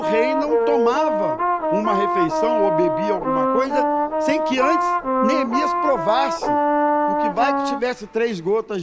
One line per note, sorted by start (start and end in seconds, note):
0.00 0.46 D#4
0.47 0.93 A#3
0.93 1.38 D#4
1.38 1.61 F4
1.61 1.83 D#4
1.83 2.28 F4
2.28 3.20 D#4
3.23 3.68 C4
3.68 4.10 D4
4.10 4.55 D#4
4.59 5.03 F4
5.03 5.49 C4
5.52 5.94 F4
5.94 6.40 E4
6.45 7.36 D4
7.36 7.82 C#4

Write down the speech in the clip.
rei não tomava uma refeição ou bebia alguma coisa sem que antes Neemias provasse. Porque vai que tivesse três gotas